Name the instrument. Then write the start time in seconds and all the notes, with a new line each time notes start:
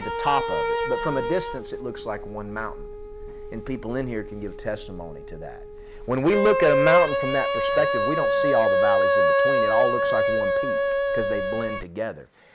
violin
0.00 A#4
1.58 G#4
6.30 C5
7.08 C#5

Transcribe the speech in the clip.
the top of it. But from a distance, it looks like one mountain. And people in here can give testimony to that. When we look at a mountain from that perspective, we don't see all the valleys in between. It all looks like one peak because they blend together.